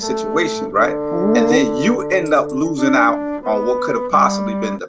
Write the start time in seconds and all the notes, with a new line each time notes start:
0.00 A3
0.73 D3
2.76 D4
3.42 B3
4.11 G3